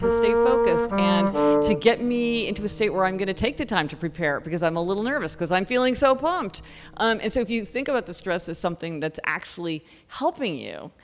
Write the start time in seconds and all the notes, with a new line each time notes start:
0.01 A#3
0.89 G3
1.32 D3
1.75 D#3